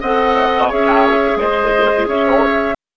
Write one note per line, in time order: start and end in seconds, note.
0.00 0.71 C4
0.00 0.69 A4
0.00 0.68 D#5
0.00 0.70 F#5
0.68 1.36 C#4
0.68 2.75 G#4
0.68 1.37 C#5
0.68 1.37 E5
1.36 2.05 G#3
1.36 2.07 C5
1.36 2.06 D#5
2.07 2.75 C#4
2.07 2.75 C#5
2.07 2.75 E5